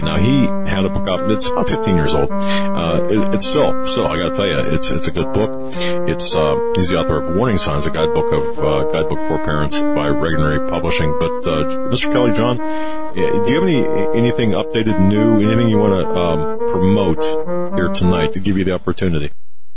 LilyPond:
\new Staff \with { instrumentName = "bassoon" } { \time 4/4 \tempo 4 = 105 g2 c'8 b8 a4 | g4 f8 g8 c'2~ | c'4 c4 f4 ais4 | c'4 gis4 ais4 dis4 |
dis'4 d'4 c'4 b4 | c'4 d'4 dis'4 ais4 | dis2 dis'8 d'8 c'8 ais8 | a4 ais4 dis8 f8 g8 a8 | }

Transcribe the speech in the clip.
Now, he had a book out, it's about 15 years old. Uh, it, it's still, still, I gotta tell you, it's, it's a good book book. It's uh, he's the author of Warning Signs, a guidebook of uh, guidebook for parents by Regnery Publishing. But uh, Mr. Kelly, John, eh, do you have any anything updated, new, anything you want to um, promote here tonight to give you the opportunity?